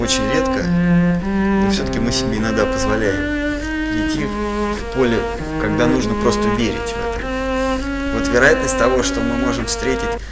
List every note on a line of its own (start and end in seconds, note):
0.01 0.60 C4
0.60 1.20 F3
1.22 1.76 G3
1.76 2.36 C3
2.41 3.01 C4
3.01 3.60 D4
3.60 4.17 D#4
4.17 4.77 G#3
4.78 5.38 A#3
5.39 5.99 D#3
6.00 6.59 G#3
6.59 7.19 A#3
7.21 7.80 C4
7.80 8.40 C#4
8.40 8.99 C4
8.99 9.59 C#4
9.61 10.18 A#3